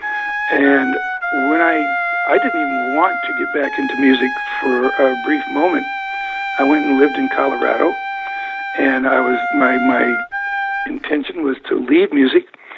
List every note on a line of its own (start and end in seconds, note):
0.00 0.61 G#5
0.61 1.20 F#5
1.20 3.61 F5
3.61 4.82 G#5
4.82 9.06 G5
9.07 10.29 F5
10.31 10.91 G5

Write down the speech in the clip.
And when I I didn't even want to get back into music for a brief moment. I went and lived in Colorado, and I was my my intention was to leave music.